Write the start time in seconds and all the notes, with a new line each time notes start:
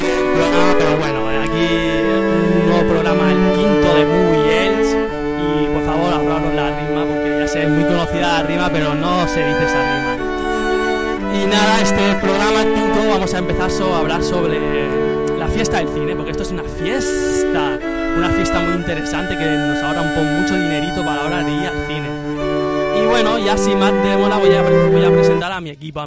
0.00 B3 D4 F#4 B4
0.49 G#4
1.00 A3 E4 A4 C#5
2.02 G3
3.03 F#3 D4 D5
3.56 D3
4.07 A3 E5
4.56 C#4
5.09 D3 D4 F#5
7.11 D4
8.12 C#4
9.16 B3 B4 G5
10.17 A3 F#4 F#5
11.17 G3 B4 E5
12.19 A3 C#4 A4
12.72 D5
13.19 D3 A3 F#4
16.76 D4 F#4 A4
17.80 C#4 E4 E5
18.79 D4 F#5
20.85 D3
22.36 F#4 D5
23.37 G3 G4 B4
24.39 E3 G3 C5
24.92 B4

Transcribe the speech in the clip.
el programa, pero bueno, eh, aquí un nuevo programa, el quinto de Movie Elch y por favor ahorraros la rima porque ya sé, es muy conocida la rima, pero no se dice esa rima. Y nada, este programa el 5 vamos a empezar a hablar sobre la fiesta del cine, porque esto es una fiesta, una fiesta muy interesante que nos ahorra un poco mucho dinerito para la hora de ir al cine. Y bueno, ya sin más demola voy a, voy a presentar a mi equipo, a